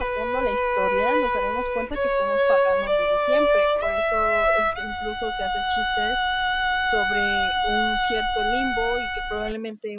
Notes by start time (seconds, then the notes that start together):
0.00 B4
1.94 C#5
2.87 D5
3.81 E5
4.74 F#5